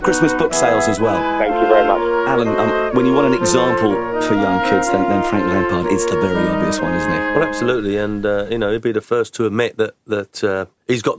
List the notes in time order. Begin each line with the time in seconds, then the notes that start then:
0.00 B2 D#4 F#4 B4
0.49 E3 B3 G#4 E5
0.96 G#3 E4 B4 G#5
1.44 A3 F4 C5 F5
1.93 A#3 A#4 C#5
2.42 A3 F#4 C5 D#5
2.90 A#3 F4 A#4 C#5
3.37 F3 A4 C5
3.87 A#2 A#4 C#5
4.11 D#4 D#5
4.34 A#3 C#4 F5
4.60 C4 D#4
4.84 C#4 F4
5.08 D#4
5.32 F4 A4 C5
5.81 A#3 A#4 C#5
6.31 G3 D#4 D#5
6.77 G#3 G#4 C5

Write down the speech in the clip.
Christmas book sales as well. Thank you very much. Alan, um, when you want an example for young kids, then, then Frank Lampard is the very obvious one, isn't he? Well, absolutely. And, uh, you know, he'd be the first to admit that, that uh, he's got